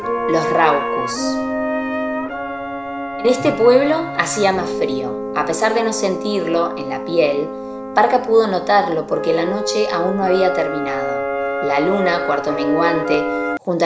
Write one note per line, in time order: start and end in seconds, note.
0.00 1.15 A#3
0.00 1.13 F4
0.00 1.12 A#4
0.00 1.15 C#5
1.12 2.26 C4
1.12 2.28 D#4
1.12 9.05 G#4
1.12 2.28 D#5
2.26 3.39 C#4
2.26 4.54 C#4
2.26 4.53 F5
3.40 4.53 C#3
4.53 10.21 G#3
4.53 9.07 C4
4.53 10.19 D#5
9.07 13.57 G#4
9.07 10.19 C5
10.19 12.47 C#4
10.19 12.45 C#5
10.19 12.47 F5
12.45 13.57 D4
12.45 13.57 B4
12.45 13.04 D#5
13.04 13.57 F5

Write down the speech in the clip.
Los Raucus. En este pueblo hacía más frío. A pesar de no sentirlo en la piel, Parca pudo notarlo porque la noche aún no había terminado. La luna, cuarto menguante, junto